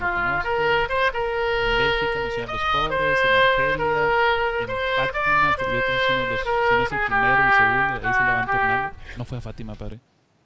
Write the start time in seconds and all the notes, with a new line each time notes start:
0.00 F4
0.44 A#4
0.88 C5
1.13 A#4
2.47 D#5
2.89 C5
3.78 A#4
4.68 C5
5.13 D5
5.57 C5
6.44 A#4
6.91 G#4
7.09 G4
8.03 F#4
8.46 G4